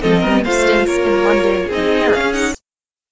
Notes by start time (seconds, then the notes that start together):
0.00 F3 C4 A4 D#5
0.19 G3 A#4
0.44 A3 F4 C5 F5
0.86 A#3 A#4 C#5
1.65 C4 D#4 G#4
1.72 D#5
2.13 C#4 F5
2.32 D#4 F#5